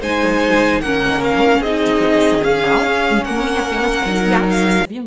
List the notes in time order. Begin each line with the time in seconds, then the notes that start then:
0.00 G#3 D#4 C5 G#5
0.80 A#3 C#4 A#4 F#5
1.23 F5
1.59 C4 D#4 G#4 D#5
2.42 C#4 F5
3.24 A#3 A#4 F#5
4.05 F#3 D#4
4.49 F5